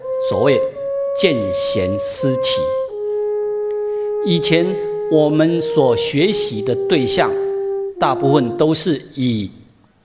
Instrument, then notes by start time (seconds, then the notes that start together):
horn
0.00 C5
0.73 C#5
2.17 C5
2.88 G#4
5.42 A#4
6.15 G#4
6.52 G4
7.96 F4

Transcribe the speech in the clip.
所谓见贤思齐。以前我们所学习的对象，大部分都是以